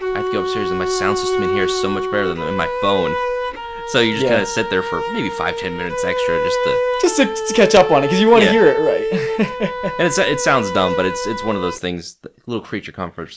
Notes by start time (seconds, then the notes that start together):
0.00 F#4
2.36 B4
3.55 A#4
5.89 B4
7.05 A4
9.41 B4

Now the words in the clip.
I have to go upstairs, and my sound system in here is so much better than in my phone. So you just Yeah. kind of sit there for maybe five, ten minutes extra, just to. Just to, to catch up on it because you want to Yeah. hear it right. And it's it sounds dumb, but it's it's one of those things, little creature comforts